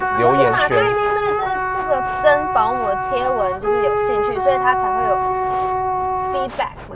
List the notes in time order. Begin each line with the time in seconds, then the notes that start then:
0.00 F#4
0.70 G#4
1.45 F#4
3.63 G#4
4.35 F#4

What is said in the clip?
留言不是嘛，他一。定对这这个真保姆的贴文就是有兴趣，所以他才会有 feedback 嘛。